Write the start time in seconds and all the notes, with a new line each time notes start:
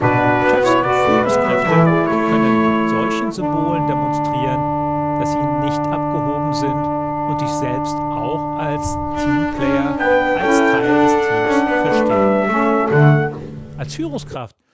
0.00 B2 D4 F#4 B4
0.42 B3
0.63 E4 C#5
0.82 F#4 B4 D5
1.05 A3
1.25 G#3 B3 E5
1.45 F#3
1.66 E3 E4 A4
1.85 G#4 D5
2.06 A3 A4 C#5
3.29 D4 F#5
3.35 D3
9.14 D4
9.56 C#4
9.98 B3 B4 G5
10.41 C#4 E4 A4
10.81 D4 F#5
11.47 C#4
11.66 B3 B4
11.90 A3
12.08 G3 E5
12.48 A3 C#4 A4
12.90 D3 A3 F#5